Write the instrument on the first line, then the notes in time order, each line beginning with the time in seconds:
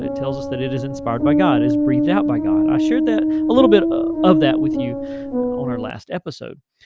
tuba
0.00 C#4
1.19 D4
2.37 D#4
3.56 E4
4.13 D#4
4.73 C#4
5.32 B3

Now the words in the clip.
It tells us that it is inspired by God, is breathed out by God. I shared that a little bit uh, of that with you uh, on our last episode.